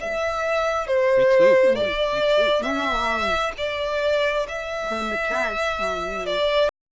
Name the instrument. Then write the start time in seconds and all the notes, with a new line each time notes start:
violin
0.00 E5
0.87 C5
1.75 D5
2.63 E5
3.57 D5
4.48 E5
6.25 D5